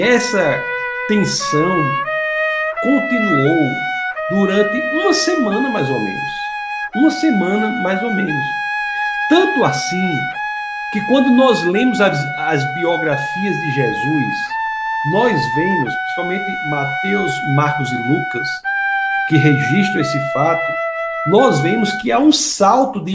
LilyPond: \new Staff \with { instrumentName = "trumpet" } { \time 4/4 \tempo 4 = 87 b'2 cis''4 dis''4 | e''4 fis''4 dis''2 | gis''2 fis''2 | gis''2 fis''4 gis''4~ |
gis''4 fis''2 gis''4~ | gis''4 a''2 fis''4~ | fis''2. g''4 | fis''4 e''2 fis''4 | }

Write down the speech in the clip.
essa tensão continuou durante uma semana, mais ou menos. Uma semana, mais ou menos. Tanto assim que quando nós lemos as, as biografias de Jesus, nós vemos, principalmente Mateus, Marcos e Lucas, que registram esse fato, nós vemos que há um salto de